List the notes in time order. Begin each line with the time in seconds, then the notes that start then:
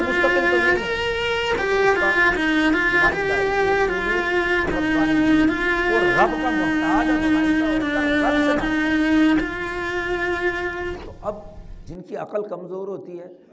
0.00 F4
0.76 A#4
1.58 G4
1.96 F4
2.35 D#4
2.73 F4
3.12 G4
3.89 F4
4.70 D#4
5.48 F4
6.26 D#4
7.81 D4
8.59 D#4
9.39 F4